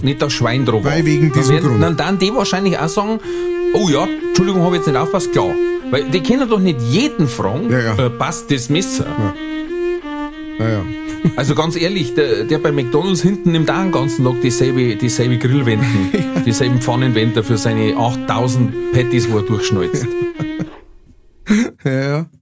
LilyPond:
\new Staff \with { instrumentName = "viola" } { \time 4/4 \tempo 4 = 93 dis'4. f'8 g'8 gis'8 g'4~ | g'4 f'4 dis'8 f'8 g'4 | f'4 c'4 ais2~ | ais4. c'8 d'8 dis'8 f'8 d'8 |
dis'2 f'2~ | f'4 e'4 f'4 dis'4 | cis'4 c'8 cis'8 dis'4 cis'4 | c'4 f'4 fis'4 f'8 dis'8 | }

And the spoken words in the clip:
nicht das Schwein dran war. Weil wegen dann diesem Grund. Dann, dann die wahrscheinlich auch sagen, oh ja, Entschuldigung, habe jetzt nicht aufpasst, klar. Weil die können doch nicht jeden fragen, Ja, ja. Äh, passt das Messer? Naja, Also ganz ehrlich, der, der bei McDonalds hinten nimmt auch den ganzen Tag dieselbe, dieselbe Grillwänden, dieselben Pfannenwände für seine 8000 Patties, wo er durchschneuzt. ja, ja,